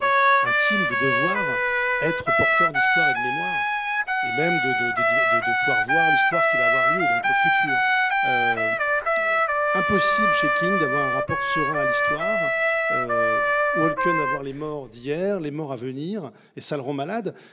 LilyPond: \new Staff \with { instrumentName = "trumpet" } { \time 4/4 \tempo 4 = 133 cis''4 d''4 cis''4 b'4~ | b'4 e''4 fis''4 gis''4~ | gis''4 fis''2 e''4 | fis''4 g''4 e''4. f''8 |
g''4 fis''4 g''4 e''8 d''8 | e''4 d''2.~ | d''4 cis''4 d''4 e''4~ | e''4 d''2 c''4 | }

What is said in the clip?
intime de devoir être porteur d'histoire et de mémoire, et même de, pouvoir voir l'histoire qui va avoir lieu, donc dans le futur. Euh, impossible chez King d'avoir un rapport serein à l'histoire. Euh, Walken avoir les morts d'hier, les morts à venir, et ça le rend malade.